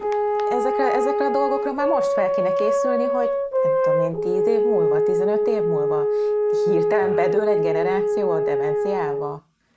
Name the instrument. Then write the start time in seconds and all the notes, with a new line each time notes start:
horn
0.00 G#4
1.76 C#5
3.52 C5
4.13 G#4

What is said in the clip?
ezekre, ezekre a dolgokra már most fel kéne készülni, hogy nem tudom én, 10 év múlva, 15 év múlva hirtelen bedől egy generáció a demenciával.